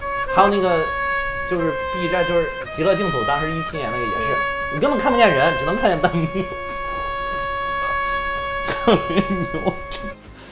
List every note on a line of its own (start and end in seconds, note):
0.00 0.26 C#5
0.26 0.51 C5
0.51 1.58 C#5
1.58 2.65 C5
2.65 3.72 D#5
3.73 4.80 C#5
4.82 5.89 C5
5.90 10.14 C#5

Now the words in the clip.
还有那个 就是 B 站就是极乐净土，当时一七年那个也是，你根本看不见人，只能看见弹幕，特别牛。